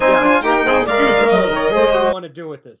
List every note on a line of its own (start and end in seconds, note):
0.00 0.19 C4
0.00 0.21 D#4
0.00 0.42 C5
0.00 0.42 G#5
0.19 0.41 D4
0.19 0.43 F4
0.42 0.85 D#4
0.42 0.65 G4
0.42 0.65 A#4
0.42 0.85 G5
0.65 0.88 G#4
0.65 0.84 C5
0.84 1.30 G#3
0.84 1.71 A#4
0.84 1.27 D5
0.84 1.29 F5
1.29 1.49 F#3
1.29 2.13 D#5
1.29 1.52 D#5
1.49 1.71 D#3
1.49 1.73 C#5
1.71 2.13 G#3
1.71 1.92 G#4
1.71 2.13 C5
1.93 2.13 F#4